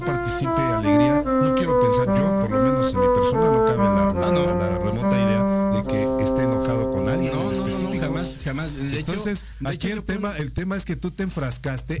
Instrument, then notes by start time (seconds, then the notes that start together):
bassoon
0.00 F4
0.43 E4
0.82 D4
1.23 C4
1.64 B3
2.05 G3
2.49 C4
2.93 B3
3.32 A3
3.75 G3
4.13 F3
5.00 G3
5.83 C3